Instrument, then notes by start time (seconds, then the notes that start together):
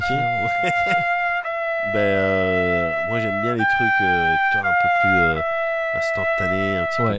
trumpet
0.00 F5
1.43 E5
3.58 G5
4.63 F5
5.35 E5